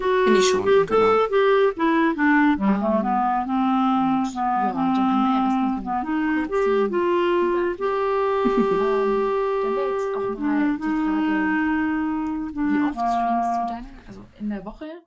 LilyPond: \new Staff \with { instrumentName = "clarinet" } { \time 4/4 \tempo 4 = 139 fis'4. g'8 a'4 g'4 | e'4 d'4 g8 a8 b4 | c'2 b4 c'4~ | c'4. b8 dis'4 g'4 |
f'2 g'2~ | g'1 | d'4 dis'2.~ | dis'4 d'4 ais2 | }